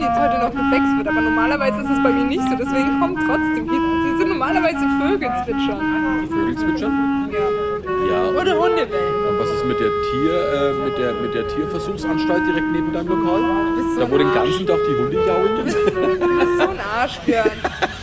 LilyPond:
\new Staff \with { instrumentName = "clarinet" } { \time 4/4 \tempo 4 = 115 ais4 cis'4 dis'4 gis8 cis'8~ | cis'8 c'8 cis'4 dis'4 e'4~ | e'8 dis'8 cis'4 b8 cis'8 dis'4 | e'8 dis'8 cis'4 gis'4 fis'4~ |
fis'16 gis'16 a'8 gis'2.~ | gis'2. dis'4~ | dis'4 e'2 fis'4 | gis'4 a'4 gis'8 fis'8 f'4 | }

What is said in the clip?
jetzt heute noch geflext wird. Aber normalerweise ist es bei mir nicht so. Deswegen kommt trotzdem. Hier, hier sind normalerweise Vögel zwitschern. Vögel zwitschern? Ja. Ja. Oder Hunde bellen. Und was ist mit der Tier, äh, mit der, mit der Tierversuchsanstalt direkt neben deinem Lokal? bist so da wo den ganzen Tag die Hunde jaulen? Du bist so ein Arsch, Björn.